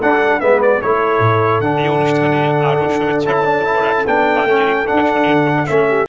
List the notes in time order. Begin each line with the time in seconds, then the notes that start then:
0.00 D4 A4 F#5
0.40 G#3 B3 B4 E5
0.62 D5
0.80 A3 E4 A4 C#5
1.19 A2
1.59 D3 D4 F#5
2.86 D4
3.24 C#4 E4 A5
3.44 D4
3.64 E4
4.06 B3 D4 G5
4.43 A3 C#4
4.86 D4 F#5
5.25 D3
5.66 A3 C#4 E5
5.88 G4